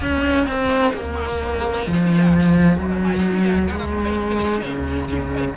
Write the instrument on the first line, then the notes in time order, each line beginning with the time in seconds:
cello
0.01 C#4
0.47 C4
0.93 A#3
1.86 F3
2.77 F#3
3.70 G#3
4.62 C#3